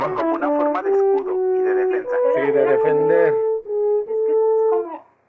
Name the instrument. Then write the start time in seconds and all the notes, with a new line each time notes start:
horn
0.04 F#4
0.19 E4
0.41 D4
0.82 G4
1.22 F#4
2.04 B4
2.41 A4
3.65 G#4
4.07 A4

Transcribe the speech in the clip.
como una forma de escudo y de defensa. Sí, de defender. es que es como,